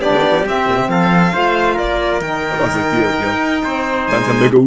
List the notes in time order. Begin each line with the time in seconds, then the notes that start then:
0.00 B3 D4 G4 D5
0.45 C4 E5
0.88 F3 A4 F5
1.32 A3 F4 C5
1.74 A#3 A#4 D5
2.20 D#3 D#4 G5
3.20 D#4
3.63 C4 C5
4.06 G#3 G#5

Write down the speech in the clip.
nachher, ja. Also die, ja... Wenn sie haben mögen